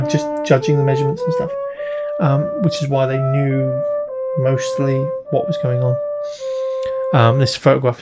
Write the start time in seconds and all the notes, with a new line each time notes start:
0.00 D4
0.59 A4
1.17 B4
1.45 C#5
1.76 D5
2.90 E5
3.49 D5
4.08 C5
5.25 D5
6.38 C5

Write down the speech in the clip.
just judging the measurements and stuff, um, which is why they knew mostly what was going on. Um, this photograph